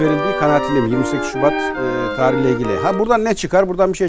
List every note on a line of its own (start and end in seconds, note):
0.00 0.43 B3
0.00 0.88 G4
0.00 0.67 D5
0.00 0.45 G5
0.45 0.89 C4
0.45 0.88 A#5
0.67 0.89 C5
0.89 1.31 D4
0.89 1.31 F4
0.89 1.10 A#4
0.89 1.32 F5
1.10 1.31 G#4
1.31 2.17 D#4
1.31 1.76 D#4
1.31 1.74 G4
1.31 1.73 G5
1.73 2.17 G#3
1.73 2.18 C5
1.73 2.59 F5
2.17 2.59 A#3
2.17 2.59 D4
2.17 3.05 A#4
2.59 3.03 D#3
2.59 3.02 G4
2.59 3.05 D#5